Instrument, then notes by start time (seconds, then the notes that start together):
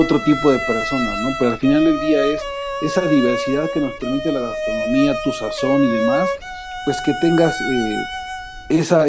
violin
0.00 E5
1.62 D#5
2.40 C#5
4.01 D#5
5.57 C#5
6.41 F#5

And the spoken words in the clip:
otro tipo de personas, ¿no? Pero al final del día es esa diversidad que nos permite la gastronomía, tu sazón y demás, pues que tengas eh, esa,